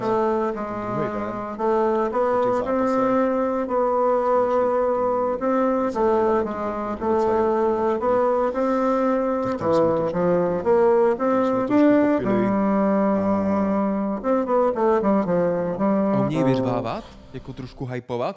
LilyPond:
\new Staff \with { instrumentName = "bassoon" } { \time 4/4 \tempo 4 = 114 a4 gis2 a4 | b4 c'2 b4~ | b2~ b16 c'4 a8.~ | a16 gis4 a2 b8.~ |
b16 c'2 e4 f8.~ | f16 ais4 c'4 d'4 g8.~ | g2. c'8 b8 | a8 g8 f4 g4 c4 | }